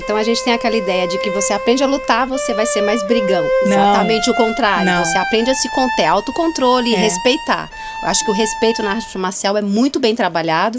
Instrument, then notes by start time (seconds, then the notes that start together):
violin
0.00 C5
2.32 D5
3.08 C5
3.85 F5
4.62 G5
5.37 A5
6.16 A#5
7.71 A5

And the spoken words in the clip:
Então a gente tem aquela ideia de que você aprende a lutar, você vai ser mais brigão. Não. Exatamente o contrário. Não. Você aprende a se conter, autocontrole e É. respeitar. Eu acho que o respeito na arte marcial é muito bem trabalhado.